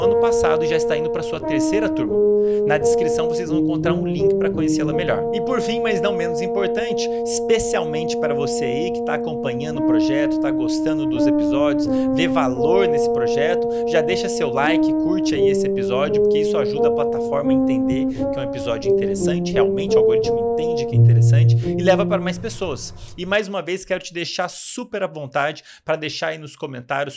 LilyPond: \new Staff \with { instrumentName = "tuba" } { \time 4/4 \tempo 4 = 86 ais2 dis'4 gis4 | ais4 dis8 f8 g8 dis8 ais4~ | ais1~ | ais2 dis'2 |
d'4 c'4 ais2~ | ais4 dis'4 g4 gis4 | ais4 c'4 cis'4 g8 f8 | g8 a8 ais4 ais,4 f4 | }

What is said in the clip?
ano passado e já está indo para sua terceira turma. Na descrição vocês vão encontrar um link para conhecê-la melhor. E por fim, mas não menos importante, especialmente para você aí que está acompanhando o projeto, está gostando dos episódios, vê valor nesse projeto, já deixa seu like, curte aí esse episódio, porque isso ajuda a plataforma a entender que é um episódio interessante, realmente o algoritmo entende que é interessante e leva para mais pessoas. E mais uma vez quero te deixar super à vontade para deixar aí nos comentários